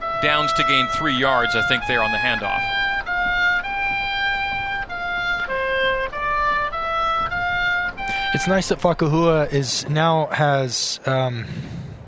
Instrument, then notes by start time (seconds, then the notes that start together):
oboe
0.00 E5
1.20 F5
1.80 G#5
2.42 G5
3.05 F5
3.63 G5
4.89 F5
5.48 C5
6.11 D5
6.71 E5
7.29 F5
7.97 G5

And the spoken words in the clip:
downs to gain three yards. I think there on the handoff. It's nice that Fakahua is now has um,